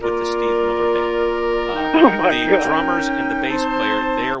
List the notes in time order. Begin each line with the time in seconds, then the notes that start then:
0.00 A#3 F4 A#4 D5
1.73 D#4 G5
2.63 C#4
3.46 C4 C5 A5